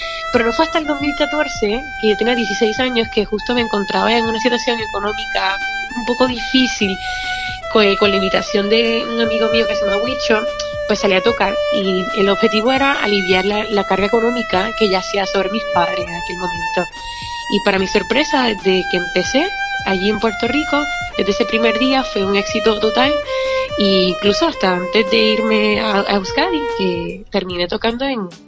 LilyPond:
\new Staff \with { instrumentName = "violin" } { \time 4/4 \tempo 4 = 71 e''4 f''4 g''2 | a''2 g''4 a''8 g''8 | fis''4 e''4 d''2~ | d''4 cis''8 d''8 e''4 fis''4 |
e''2 d''4 a''4 | ais''4 a''4 g''2 | f''4 d''4 dis''4 d''8 c''8 | d''8 dis''8 c''2 ais'4 | }